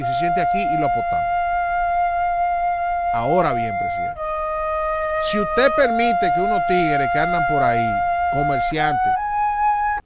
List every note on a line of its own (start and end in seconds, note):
0.00 4.15 F5
4.15 5.81 D#5
5.81 8.73 F5
8.75 9.16 F#5
9.16 9.99 G#5